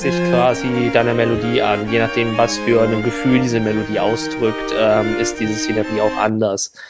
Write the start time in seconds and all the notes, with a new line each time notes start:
0.00 F3 F4 C5 G#5
0.45 A#3 C#4 A#4 G5
0.74 F5
0.92 C4 D#4 D#5
1.17 G#4
1.40 C#4 F5
1.60 C4
1.85 A#3 C#4 C#5 G5
2.08 D#4
2.32 G#3 G#5
2.55 C5
2.78 F5
3.03 A#3 D4 A#4
3.48 D#3 D#4 G5
4.40 D#4 G4 D#5
4.88 D4 F4 F5
5.34 D#4 G5
5.82 C4 C5 A5